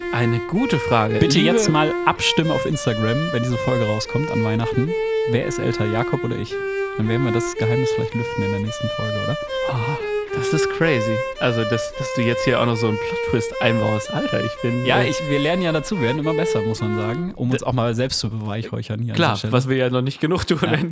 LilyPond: \new Staff \with { instrumentName = "violin" } { \time 4/4 \tempo 4 = 111 f'4 ais'4 gis'8 g'8 f'4 | ais'8 c''8 d''4. c''4 ais'8~ | ais'8 a'16 g'16 a'4 f'2 | g'4 f'4 a'4 ais'4 |
d''4. c''8 ais'8 gis'8 g'4 | c''4 d''4 c''4. ais'8~ | ais'4 c''4 d''4 c''4~ | c''4. ais'8 a'4 f'4 | }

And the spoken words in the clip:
Eine gute Frage. Bitte Liebe, jetzt mal abstimmen auf Instagram, wenn diese Folge rauskommt an Weihnachten. Wer ist älter, Jakob oder ich? Dann werden wir das Geheimnis vielleicht lüften in der nächsten Folge, oder? Das ist crazy. Also, dass, dass du jetzt hier auch noch so einen Plot-Twist einbaust. Alter, ich bin. Ja, äh, ich, wir lernen ja dazu, werden immer besser, muss man sagen, um uns auch mal selbst zu beweihräuchern hier Klar, was wir ja noch nicht genug tun in